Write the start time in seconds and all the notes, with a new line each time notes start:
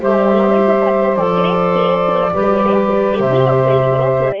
0.00 G3 G4 C5 E5
1.15 F3 A4 D5
2.33 G3 G4 B4
3.18 C3 C5 E5